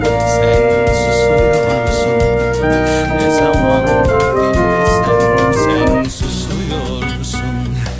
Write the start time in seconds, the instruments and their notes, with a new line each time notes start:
0.00 tuba A#3, trombone A#4, horn D5, trumpet F5
2.59 tuba D#3, horn D#5, trumpet G5
3.08 trombone D#4, tuba D#4, horn A#4
3.35 tuba D4
3.58 tuba C4, horn C5
3.85 tuba A#3, trombone D4
4.08 tuba A3, trombone C4, trumpet F5
4.31 tuba G3, trumpet D#5
4.55 tuba F3, trombone F4, horn A4
5.06 tuba A#3, horn A#4, trumpet D5
5.31 tuba C4
5.54 tuba D#4, trombone G4, trumpet C5
5.77 tuba C4, trombone D#4, trumpet D5
5.93 trumpet D#5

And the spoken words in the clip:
Sen susuyorsun Ne zaman dinlesem Sen susuyorsun